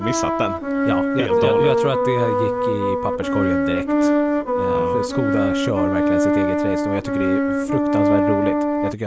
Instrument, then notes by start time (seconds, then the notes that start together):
bassoon
0.00 E4
0.61 C#4
1.27 A#3
1.90 B3
3.21 C#4
3.85 D4
4.45 B3
5.08 C#4
5.74 D4
7.03 C#4
7.67 D4